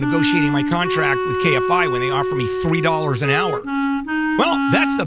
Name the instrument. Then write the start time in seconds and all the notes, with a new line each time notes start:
clarinet
0.00 D4
0.80 F#4
3.21 G#4
3.63 C#4
4.04 D#4
4.43 C#4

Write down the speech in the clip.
negotiating my contract with KFI when they offer me $3 an hour. Well, that's the